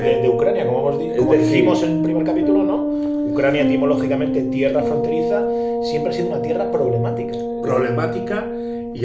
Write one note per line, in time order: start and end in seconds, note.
0.00 1.20 A#3
1.21 2.41 D#4
2.41 3.58 D4
3.58 4.78 C4
4.78 8.98 A#3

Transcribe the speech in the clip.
De, Ucrania, como, hemos, como dijimos en el primer capítulo, ¿no? Ucrania etimológicamente tierra fronteriza, siempre ha sido una tierra problemática. Problemática y